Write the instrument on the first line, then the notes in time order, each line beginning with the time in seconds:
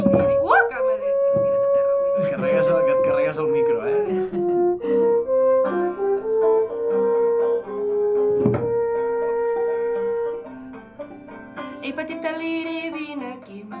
horn
0.00 C#5
0.49 A#4
0.75 C5
0.98 C#5
2.38 C5
3.34 A#4
3.82 G#4
4.05 F#4
4.32 F4
4.80 A#4
5.25 C5
5.70 F4
5.97 G4
6.21 A4
6.68 A#4
7.66 G#4
8.58 A#4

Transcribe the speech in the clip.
Uh, que m'he dit que l'he tirat a terra el micro. Et carregues, el, que et carregues el micro, eh? Vale. Ei, petita Liri, vine aquí,